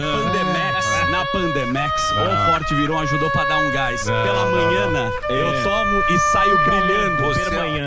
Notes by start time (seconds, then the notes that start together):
0.01 C#5
1.75 D#5
2.29 E5
2.60 D#5
2.90 C#5
4.05 B4
5.22 D5